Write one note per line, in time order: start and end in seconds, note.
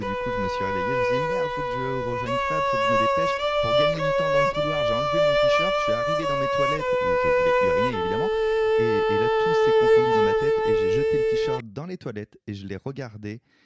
0.01 2.26 B4
2.26 3.39 C#5
3.39 3.95 D5
3.98 4.53 C#5
4.53 6.22 D5
6.22 6.79 C#5
6.79 7.92 B4
7.92 11.60 A4